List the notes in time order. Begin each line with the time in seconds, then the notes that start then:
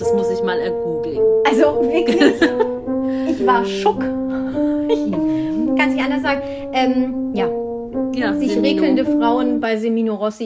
0.00 A#3
1.14 A3
1.72 A#3
2.39 B3
2.85 C4
3.38 G3
3.95 C4
4.53 D4
5.12 D#4
5.66 C4
6.24 C#4
6.80 C4
7.35 A#3
7.93 C4
8.20 D4
8.46 D#4
9.04 D4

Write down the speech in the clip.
Das muss ich mal ergoogeln. Also wirklich, ich war schock. Ich kann sich anders sagen. Ähm, ja, Ja, sich Semino. regelnde Frauen bei Semino Rossi.